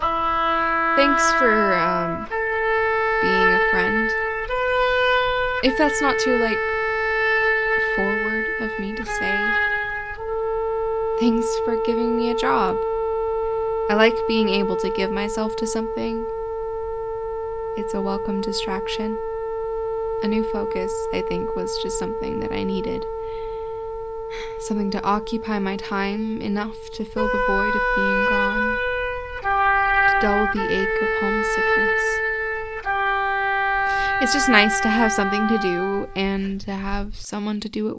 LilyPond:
\new Staff \with { instrumentName = "oboe" } { \time 4/4 \tempo 4 = 53 e'2 a'2 | b'4 a'2. | gis'4 a'2.~ | a'1~ |
a'1~ | a'1 | b'2 g'4 a'4~ | a'4 g'2. | }